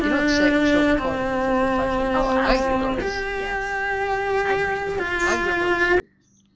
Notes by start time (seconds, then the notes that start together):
0.00 D4
0.98 C4
3.00 G4
4.98 F4